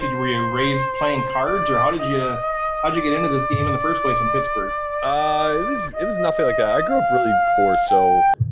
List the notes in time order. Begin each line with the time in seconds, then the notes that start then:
0.00 C5
1.45 D5
1.97 D#5
2.95 D5
5.92 D#5
6.89 F5
7.87 G5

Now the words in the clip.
Did you were you raised playing cards, or how did you how did you get into this game in the first place in Pittsburgh? Uh, it was it was nothing like that. I grew up really poor, so